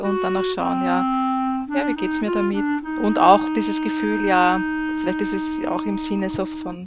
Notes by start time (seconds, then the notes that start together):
0.00 F#4
0.57 C4
1.67 D4
1.95 D#4
2.24 F4
2.52 D4
2.81 D#4